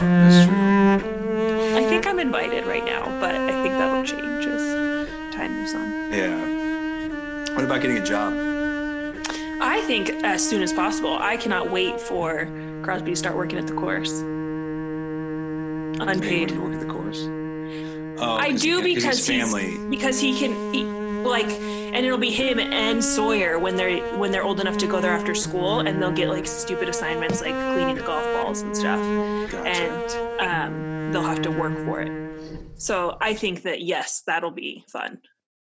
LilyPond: \new Staff \with { instrumentName = "cello" } { \time 4/4 \tempo 4 = 59 f8 g8 a4 ais4 c'4 | d'4 dis'2 d'4~ | d'4 dis'2 ais4 | dis1~ |
dis2. gis4~ | gis2 cis'4 ais4 | gis4 dis4 ais4 c'8 ais8 | gis4 ais4 dis2 | }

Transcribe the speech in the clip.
That's true. i think i'm invited right now but i think that'll change as time moves on Yeah. What about getting a job? I think as soon as possible i cannot wait for crosby to start working at the course unpaid to work at the course. Oh, I he do 'cause because family. because he can he, like and it'll be him and Sawyer when they're when they're old enough to go there after school and they'll get like stupid assignments like cleaning the golf balls and stuff Gotcha. and um they'll have to work for it So I think that yes, that'll be fun